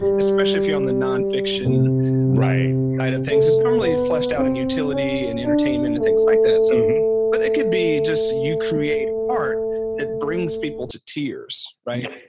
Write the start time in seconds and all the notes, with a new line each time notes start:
0.00 G3
1.64 C3
3.28 A3
3.80 B3
4.36 C4
4.90 C#4
5.44 D4
5.98 A3